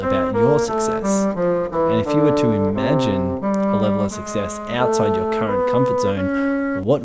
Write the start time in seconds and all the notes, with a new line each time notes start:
0.02 C4
0.33 A#3
0.67 A3
1.01 G3
1.34 F3
1.70 E3
2.04 D3
2.73 C3
3.41 G3
4.09 G#3
4.77 A3
5.45 B3
6.14 C#4